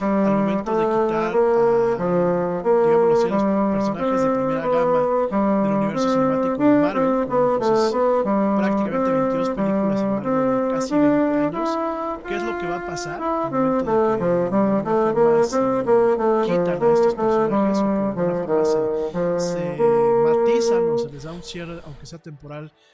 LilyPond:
\new Staff \with { instrumentName = "bassoon" } { \time 4/4 \tempo 4 = 91 g4 a4 ais4 f4 | ais4 g4 c'4 b4 | g4 c'4 d'8 c'8 b8 a8 | b8 g4 c'4 g4 c'8~ |
c'8 d'4 e'4 f'4. | e'8 c'8 a8 f8 g8 a8 ais8 c'8 | ais8 a8 f8 ais8 a8 g4 f8 | dis4 f4 ais2 | }